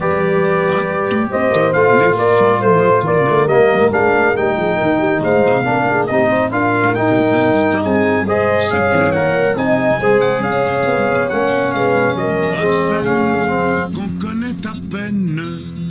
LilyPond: <<
  \new Staff \with { instrumentName = "trumpet" } { \time 4/4 \tempo 4 = 138 d''2. dis''4 | f''4 d''4 c''4 d''4 | dis''4 f''4 g''2 | f''2 dis''4 f''4 |
g''2 gis''4 dis''4 | f''4 fis''4 gis''4. fis''8 | f''2 fis''4 f''4 | dis''2 f''2 | }
  \new Staff \with { instrumentName = "horn" } { \time 4/4 b'2. c''4~ | c''4 ais'4 c''4 ais'4~ | ais'2~ ais'8 gis'8 ais'8 g'8 | c''4 ais'8 gis'8 g'8 c''8 ais'4~ |
ais'2 gis'4 c''4 | cis''2 dis''4 c''4 | cis''2. b'4 | ais'4 gis'2. | }
  \new Staff \with { instrumentName = "trombone" } { \time 4/4 g'1 | f'1 | ais4 d'4 dis'2~ | dis'4 d'4 dis'4 f'4 |
dis'2. gis'4~ | gis'4 ais'4 dis'4 gis'4~ | gis'2 cis'2~ | cis'4 c'4 cis'4 c'4 | }
  \new Staff \with { instrumentName = "tuba" } { \time 4/4 g2. c'8 ais8 | a4 ais4 a4 ais8 a8 | g4 gis4 g8 f8 dis4 | gis4 ais4 c'4 d'4 |
dis'2 c'4 gis4 | cis'8 c'8 ais4 c'4 gis4 | cis'4 b4 ais4 gis4 | fis4 gis4 cis2 | }
>>